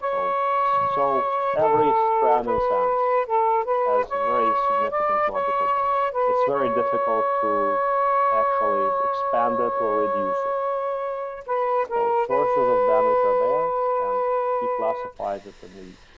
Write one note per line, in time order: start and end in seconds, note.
0.00 1.58 C#5
1.58 2.40 A4
2.45 3.26 B4
3.26 3.64 A4
3.64 4.05 B4
4.08 4.90 C#5
4.90 5.31 D5
5.31 6.12 C#5
6.12 6.50 B4
6.50 11.44 C#5
11.46 11.87 B4
11.88 12.27 A#4
12.27 15.15 B4